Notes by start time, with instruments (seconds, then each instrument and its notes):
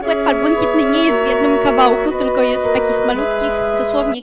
0.00 bassoon C#4, clarinet G#4, oboe C#5, flute E5
0.54 bassoon B3
0.82 bassoon C#4
1.06 bassoon A#3, clarinet F#4
2.09 bassoon B3, oboe B4, flute D#5
2.62 bassoon A#3
3.12 bassoon G#3, clarinet G#4, flute E5